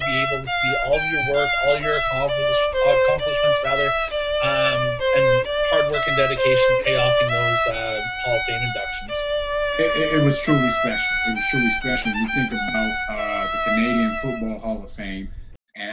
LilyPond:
\new Staff \with { instrumentName = "violin" } { \time 4/4 \tempo 4 = 132 e''4 f''4 g''4 f''4 | e''4 d''4 c''4 d''4 | e''4 d''2 c''4 | d''4 e''4 c''4 d''4 |
e''4 fis''2. | d''2. e''4 | fis''4 g''4 fis''8 g''16 a''16 g''8 fis''8~ | fis''4 e''2. | }